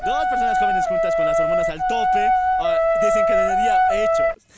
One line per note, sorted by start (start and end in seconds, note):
0.00 0.85 F#5
0.85 1.72 E5
1.76 2.62 F#5
2.62 3.48 E5
3.48 3.89 F#5
3.89 4.32 E5